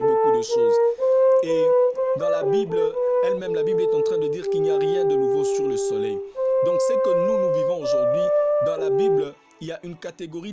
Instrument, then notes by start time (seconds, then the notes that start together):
horn
0.00 A4
0.49 A#4
0.98 C5
1.45 B4
1.94 C5
2.19 D5
2.41 G4
2.69 A4
2.92 B4
3.44 A4
4.41 G4
6.35 C5
7.81 D5
8.77 G4